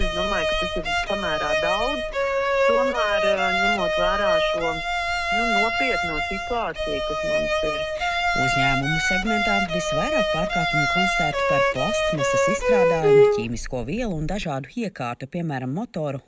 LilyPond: \new Staff \with { instrumentName = "violin" } { \time 4/4 \tempo 4 = 143 dis''2 f''8 dis''4.~ | dis''4 cis''2 dis''4 | f''4 dis''2 f''4~ | f''1 |
dis''2. f''4~ | f''4 fis''4 f''4 dis''4~ | dis''4 f''2 cis''4 | dis''4 cis''4 b'4 gis'4 | }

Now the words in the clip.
Es domāju, ka tas ir samērā daudz. Tomēr, ņemot vērā šo nu, nopietno situāciju, kas mums ir. Uzņēmumu segmentā visvairāk pārkāpumu konstatēti par plastmasas izstrādājumu, ķīmisko vielu un dažādu iekārtu, piemēram, motoru